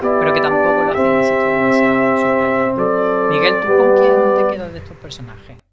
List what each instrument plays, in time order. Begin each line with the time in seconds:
0.00 tuba B3, trombone E4, horn G4, trumpet D5
0.48 trombone D4
0.93 trombone C4, tuba C4, trumpet E5
2.75 tuba F#3, horn A4, trumpet D5
3.64 tuba G3, trombone B3, horn G4